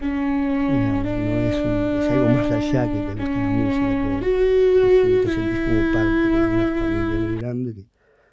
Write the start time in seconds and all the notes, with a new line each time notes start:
0.00 C#4
1.04 D4
3.18 C#4
4.22 F#4
5.26 E4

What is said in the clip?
Digamos, no es, un, es algo más allá que te gusta la música, todo. Es, te sentís como parte, como una familia muy grande.